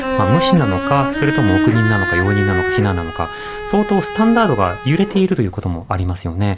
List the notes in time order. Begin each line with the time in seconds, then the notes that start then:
0.00 C4
0.57 C#4
1.13 D#4
1.73 F4
2.25 F#4
2.83 G#4